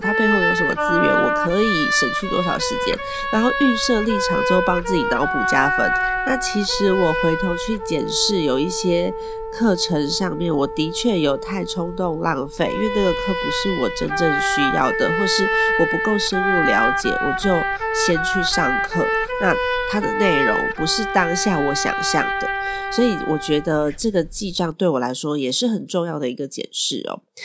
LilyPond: \new Staff \with { instrumentName = "oboe" } { \time 4/4 \tempo 4 = 81 a'4 d'4 d''4 cis''8 b'8 | cis''4. b'4 ais'8 fis'4~ | fis'4 b'4. a'4.~ | a'1~ |
a'4 b'2 g'4 | a'2 g'4 fis'8 g'8 | a'8 fis'8 g'8 a'8 b'4 a'4 | g'1 | }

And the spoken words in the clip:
它背后有什么资源？我可以省去多少时间？然后预设立场之后，帮自己脑补加分。那其实我回头去检视，有一些。课程上面，我的确有太冲动浪费，因为那个课不是我真正需要的，或是我不够深入了解，我就先去上课。那它的内容不是当下我想象的，所以我觉得这个记账对我来说也是很重要的一个检视哦。